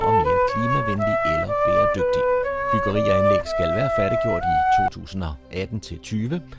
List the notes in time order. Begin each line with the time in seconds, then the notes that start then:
0.00 A4
0.24 B4
0.48 C#5
0.98 E5
1.47 D5
1.96 B4
2.43 C#5
2.93 D5
3.44 E5
4.40 F#5